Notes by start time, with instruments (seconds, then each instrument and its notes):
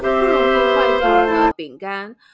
0.00 bassoon C4, clarinet G4, oboe C5, flute E5
0.53 bassoon B3
1.00 bassoon A3, clarinet F4, flute F5
1.26 clarinet E4, flute A5